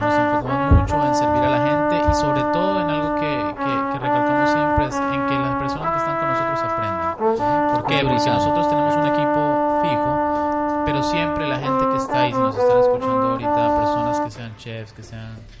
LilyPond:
\new Staff \with { instrumentName = "trombone" } { \time 4/4 \tempo 4 = 134 d'4 cis'4 d'2~ | d'1 | cis'4 d'2 cis'4~ | cis'4 e'2. |
a8 d'4 cis'8 d'2~ | d'1~ | d'2 c'4 d'8 c'8 | b4 c'4 d'2 | }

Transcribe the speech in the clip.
Nos enfocamos mucho en servir a la gente y sobre todo en algo que, que, que recalcamos siempre es en que las personas que están con nosotros aprendan. ¿Por qué? Porque nosotros tenemos un equipo fijo, pero siempre la gente que está ahí, si nos están escuchando ahorita, personas que sean chefs, que sean